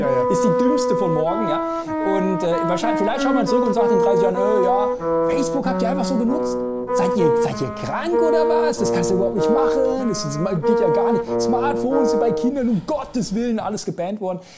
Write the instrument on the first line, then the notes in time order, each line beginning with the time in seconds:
bassoon
0.00 B3
1.24 E4
1.85 D#4
2.50 E4
2.81 D#4
3.14 C#4
3.44 B3
3.74 A#3
4.33 B3
4.99 E3
5.62 F#3
6.25 B2
6.86 B3
7.17 A#3
7.50 G#3
8.10 A#3
8.75 A#2
9.35 D#3
9.97 G#3
10.61 A#3
11.26 A#2
11.89 D#3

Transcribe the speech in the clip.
ja, ja. ist die dümmste von morgen. Ja? Und äh, wahrscheinlich, vielleicht schaut man zurück und sagt in 30 Jahren, äh, ja, Facebook habt ihr einfach so genutzt. Seid ihr, seid ihr krank oder was? Das kannst du überhaupt nicht machen. Das, das geht ja gar nicht. Smartphones sind bei Kindern um Gottes Willen alles gebannt worden.